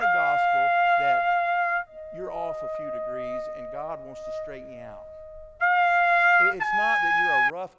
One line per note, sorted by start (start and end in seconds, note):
0.00 1.86 F5
1.86 5.60 D#5
5.60 6.53 F5
6.59 7.50 G#5